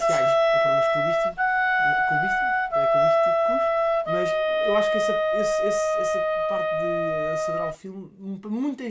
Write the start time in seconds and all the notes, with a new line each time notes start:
0.00 E5
1.37 F#5
2.70 E5
4.04 D#5